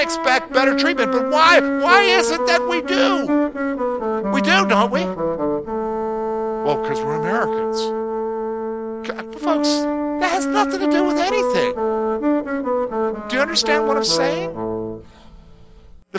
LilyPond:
\new Staff \with { instrumentName = "bassoon" } { \time 4/4 \tempo 4 = 128 e'4 cis'4 c'4 cis'4 | ais4 b4 cis'4 d'8 cis'8 | b8 a8 g4. fis8 e8 d8 | a1~ |
a1 | d'2 cis'4 d'4 | b4 a4 d'8 cis'8 b8 a8 | gis4 a4 e4 a,4 | }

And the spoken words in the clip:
expect better treatment. But why? Why is it that we do? We do, don't we? Well, because we're Americans. Uh, folks, that has nothing to do with anything. Do you understand what I'm saying? The